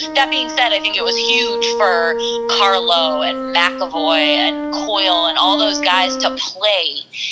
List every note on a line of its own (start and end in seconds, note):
0.00 0.97 D#4
0.97 2.92 A#3
2.92 3.90 C4
3.93 4.91 D4
4.91 5.41 D#4
5.41 5.89 D4
5.89 6.38 C4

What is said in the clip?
That being said, I think it was huge for Carlo and McAvoy and Coyle and all those guys to play